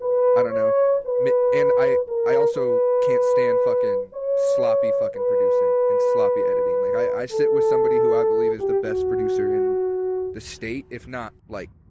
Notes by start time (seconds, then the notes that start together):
0.00 B4
0.48 C#5
1.04 B4
2.07 A#4
2.53 B4
4.12 C#5
5.14 B4
7.30 A4
8.59 G4
8.83 F#4